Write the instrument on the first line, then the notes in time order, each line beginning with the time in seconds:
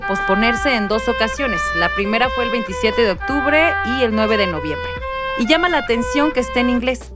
oboe
0.01 G4
0.91 C5
1.36 D5
2.03 C5
2.69 B4
3.20 G4
4.10 C5
4.54 B4
5.00 C5
5.44 F5
5.91 B4
6.35 C5